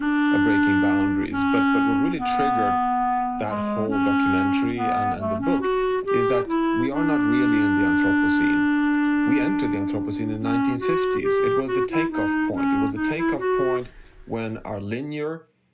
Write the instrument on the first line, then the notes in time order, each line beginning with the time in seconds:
clarinet
0.00 D4
1.29 C#4
2.17 B3
3.46 G#3
3.88 C#4
4.74 B3
5.18 A3
5.39 C#4
5.60 F#4
6.04 G4
6.45 E4
6.92 D4
10.39 C#4
10.77 F#4
11.20 G4
11.64 F#4
11.89 E4
12.09 D#4
12.51 C#4
12.93 D#4
13.15 E4
13.37 F#4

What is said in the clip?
of breaking boundaries. But but what really triggered that whole documentary and, and the book is that we are not really in the Anthropocene. We entered the Anthropocene in the 1950s. It was the takeoff point. It was the takeoff point when our linear